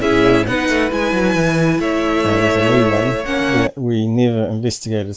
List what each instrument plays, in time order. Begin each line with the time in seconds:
0.00 cello C#4, viola E4, violin G#4 E5
0.46 cello B3, viola D#4, violin B4 F#5
0.68 cello A3
0.90 cello G#3, viola E4, violin G#5
1.12 cello F#3
1.34 cello E3
1.79 cello A3, violin C#5 E5
3.24 cello A#3, viola C#4, violin F#5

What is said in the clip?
at the moment uh, with a new one that we never investigated.